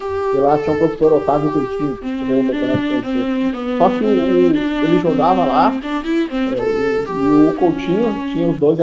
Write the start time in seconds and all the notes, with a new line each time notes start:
0.00 G4
0.48 A4
1.03 G4
2.02 C4
2.52 D4
3.03 C4
3.53 B3
4.02 C4
4.54 D4
5.04 C4
5.83 D4
6.03 E4
6.29 C4
6.58 A4
7.05 G4
7.57 C#4